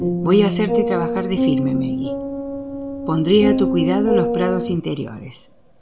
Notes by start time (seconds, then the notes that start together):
0.00 F3
0.67 A#3
1.35 C4
2.02 C#4
3.40 C4
4.05 A#3